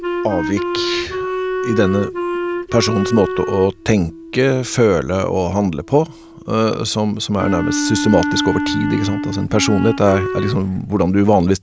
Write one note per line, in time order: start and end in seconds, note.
0.00 0.26 F4
0.27 0.53 D#4
0.54 1.06 F4
1.08 2.12 F#4
2.12 2.64 F4
2.68 3.71 F#4
3.71 7.36 E4
7.36 9.47 D4
9.48 10.00 C#4
10.04 10.56 F#4